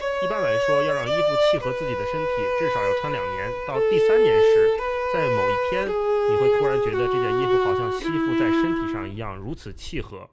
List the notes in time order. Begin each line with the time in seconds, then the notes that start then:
0.00 C#5
1.06 D5
1.60 B4
3.72 A4
4.78 B4
5.86 G#4
6.93 F#4
8.03 E4